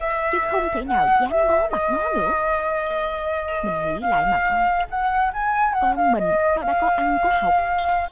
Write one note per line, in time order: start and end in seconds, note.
0.00 0.83 E5
0.86 1.28 F#5
1.29 1.70 E5
1.70 4.01 D#5
4.01 4.86 F5
4.89 5.32 F#5
5.33 5.73 G#5
5.73 5.94 F#5
5.95 6.16 F5
6.17 6.59 D#5
6.60 8.08 F5